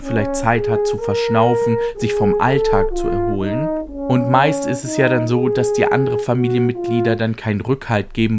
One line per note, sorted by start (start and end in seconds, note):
0.00 0.48 C#4
0.53 0.98 G#4
0.98 1.94 A#4
1.95 2.43 G#4
2.43 2.90 A4
2.90 3.38 F4
3.38 3.86 D#4
3.86 4.82 C#4
4.82 5.30 D#4
5.30 6.26 G#4
6.28 6.73 F#4
6.73 7.21 F4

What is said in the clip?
vielleicht Zeit hat zu verschnaufen, sich vom Alltag zu erholen. Und meist ist es ja dann so, dass die andere Familienmitglieder dann keinen Rückhalt geben,